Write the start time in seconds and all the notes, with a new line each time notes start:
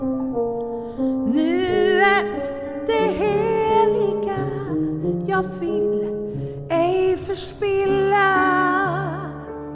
0.00 C4
0.33 A#3
0.97 C4
1.69 G#3
2.32 C#4
2.98 F#3
3.68 G#3
4.36 C#3
4.66 D#3
5.02 F3
5.35 F#3
5.66 G#3
6.33 C#3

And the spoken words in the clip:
Nuet, det heliga jag vill ej förspilla